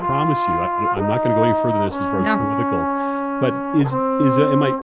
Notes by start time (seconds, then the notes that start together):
0.00 F4
0.99 D#4
1.90 C#4
3.89 C4